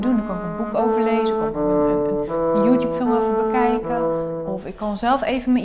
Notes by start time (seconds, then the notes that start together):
0.00 G#3
0.75 A3
1.52 D3
2.26 E3
3.03 A3
3.81 E3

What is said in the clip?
doen. Daar kan ik een boek over lezen, kan ik ook een, een, een YouTube-film over bekijken. Of ik kan zelf even mijn